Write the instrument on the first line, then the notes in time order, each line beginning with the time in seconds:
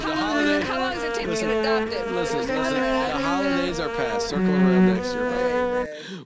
cello
0.01 D#4
0.30 D4
0.64 C4
0.92 A#3
1.26 A3
1.87 A#3
2.47 C4
3.11 C#4
3.68 A#3
4.34 F#3
4.96 B3